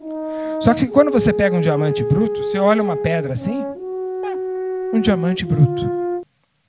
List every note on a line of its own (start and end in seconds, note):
0.00 0.83 D#4
0.87 3.34 G#4
3.34 3.75 C#4
3.75 5.41 F#4
5.43 6.23 F4